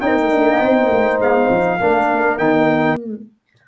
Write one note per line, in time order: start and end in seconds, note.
0.00 1.79 D#4
0.00 0.30 D#4
0.00 0.59 A#4
0.00 1.19 G5
0.30 0.60 D4
0.59 0.90 C4
0.59 1.77 C5
0.91 1.19 A#3
1.19 1.48 G#3
1.19 2.37 F5
1.50 1.79 F3
1.80 2.38 A#3
1.80 2.38 D4
1.80 2.96 A#4
2.37 2.96 D#3
2.37 2.96 D#4
2.37 2.96 G5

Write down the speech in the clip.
la sociedad en donde estamos nos generan un,